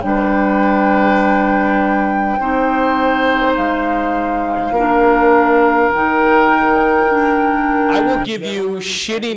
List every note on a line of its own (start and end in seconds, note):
0.00 2.38 G3
0.00 2.38 D4
0.00 3.53 G5
0.07 2.39 B4
2.39 3.56 C4
2.39 4.75 D#4
2.39 4.73 C5
3.56 4.70 G#3
3.56 5.91 F5
4.70 5.88 A#3
4.70 5.93 D4
4.70 8.25 A#4
5.91 8.25 D#3
5.91 7.09 D#4
5.91 8.25 G5
7.09 8.25 D4